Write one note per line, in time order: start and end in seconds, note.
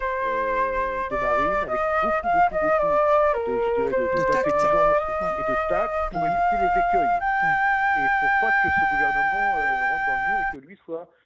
0.00 1.10 C5
1.10 1.66 D5
1.66 2.22 D#5
2.22 2.50 F5
2.51 2.78 D#5
2.78 3.33 D5
3.33 3.89 A#4
3.91 4.43 C5
4.43 4.98 D5
4.98 6.09 D#5
6.13 7.20 F5
7.20 10.53 G5